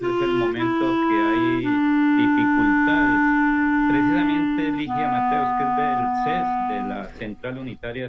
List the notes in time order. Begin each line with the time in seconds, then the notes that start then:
0.00 F4
0.56 E4
1.62 D4
4.86 B3